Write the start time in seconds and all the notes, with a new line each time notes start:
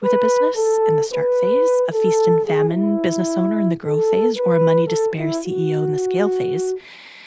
0.02 B4
0.55 A4
1.11 B4
1.91 A4
2.45 G#4
2.69 E4
3.83 A4
4.35 B4
4.87 A4
5.18 E4
5.44 F#4